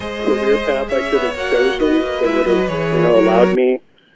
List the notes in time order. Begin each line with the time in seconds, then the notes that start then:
0.00 G#3 G#4 C5 D#5
0.88 C#4 C#5 E5
1.13 B3
1.35 A#3 F#4 F#5
1.79 B3 B4 D#5
2.01 A#3
2.22 G#3 E4 E5
2.45 F#3 F#4 D#5
2.68 E3 G#4 C#5
3.12 F#3 F#4 A#4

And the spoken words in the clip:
career path I could have chosen that would have you know allowed me